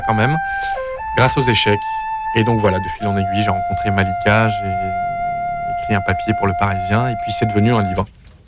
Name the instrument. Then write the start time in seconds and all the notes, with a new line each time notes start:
flute
0.00 G5
0.75 C5
0.97 A5
2.99 F5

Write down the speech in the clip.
quand même, grâce aux échecs. Et donc voilà, de fil en aiguille, j'ai rencontré Malika, j'ai écrit un papier pour le Parisien, et puis c'est devenu un livre.